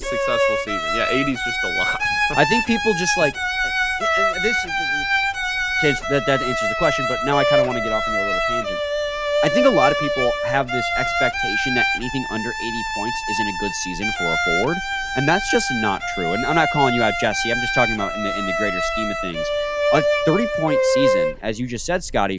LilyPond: \new Staff \with { instrumentName = "violin" } { \time 4/4 \tempo 4 = 90 cis''4 e''4 fis''4 gis''8 a''8 | gis''4 fis''4 e''8 fis''8 g''4 | fis''4 e''2 d''8 e''8~ | e''4 d''2. |
f''4 g''4 a''2~ | a''4 g''16 f''8. g''2 | f''2 g''4 e''4~ | e''4 d''2 c''4 | }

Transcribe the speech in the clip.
successful season. Yeah, 80 is just a lot. I think people just like eh, eh, this. Eh, that that answers the question, but now I kind of want to get off into a little tangent. I think a lot of people have this expectation that anything under 80 points isn't a good season for a forward, and that's just not true. And I'm not calling you out, Jesse. I'm just talking about in the in the greater scheme of things. A 30 point season, as you just said, Scotty,